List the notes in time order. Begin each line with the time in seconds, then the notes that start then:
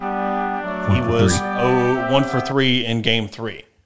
0.00 G3 B3 D4 G4
0.62 F#3 A3 D5
1.27 G3 B3 G4
1.91 C3 C4 E5
2.24 B3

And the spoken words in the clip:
One he was three. oh, one for three in game three.